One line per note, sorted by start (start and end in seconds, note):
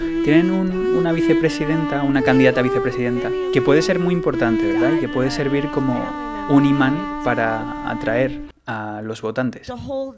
0.00 0.70 E4
0.71 1.07 F#4
1.08 1.44 E4
1.44 2.17 D4
2.18 2.54 A4
2.54 2.89 G4
2.89 4.32 F#4
4.32 5.05 E4
5.05 8.48 D4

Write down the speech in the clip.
tienen un, una vicepresidenta, una candidata a vicepresidenta, que puede ser muy importante, ¿verdad? Y que puede servir como un imán para atraer a los votantes.